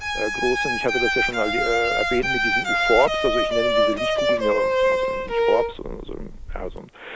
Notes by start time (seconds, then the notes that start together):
0.00 G#5
0.87 G5
1.33 F5
2.22 G5
2.64 F5
3.07 D#5
3.50 D5
3.96 D#5
4.18 D5
4.39 C5
5.28 A#4